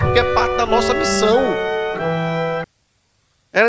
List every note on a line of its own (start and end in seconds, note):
0.00 0.65 B3
0.00 0.67 F#4
0.00 0.67 B4
0.00 0.66 D5
0.66 1.00 A3
0.66 1.31 G4
0.66 1.34 C#5
0.66 1.32 E5
1.02 1.30 G3
1.30 1.97 F#3
1.30 1.97 A4
1.30 1.97 D#5
1.30 1.98 F#5
1.97 2.64 E3
1.97 2.64 B4
1.97 2.64 E5
1.97 2.64 G5